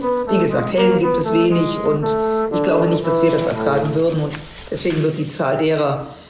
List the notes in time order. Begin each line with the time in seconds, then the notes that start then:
0.00 B3
0.26 A3
0.48 G#3
0.75 A#3
1.01 B3
1.23 A3
1.48 G#3
2.01 A3
2.49 D3
3.02 E3
3.51 A2